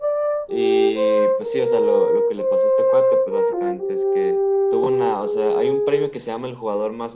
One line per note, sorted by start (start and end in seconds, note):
0.00 0.47 D5
0.48 0.95 G4
0.95 1.41 C5
1.42 2.36 A#4
2.36 3.29 C5
3.29 3.52 A#4
3.52 3.76 F4
3.78 5.19 G4
5.19 6.13 G#4